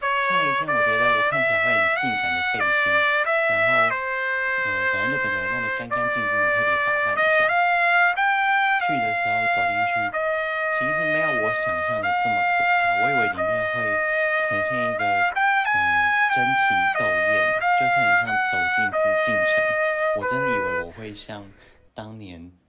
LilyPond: \new Staff \with { instrumentName = "trumpet" } { \time 4/4 \tempo 4 = 92 cis''4 d''4 e''4 fis''4 | d''4 e''4 c''2~ | c''4 d''2 dis''8 f''8~ | f''8 g''4 f''2 dis''8~ |
dis''2~ dis''8 f''4.~ | f''8 dis''2~ dis''8 f''8 g''8 | gis''4 g''4 dis''4 f''4 | fis''4 dis''2 b'4 | }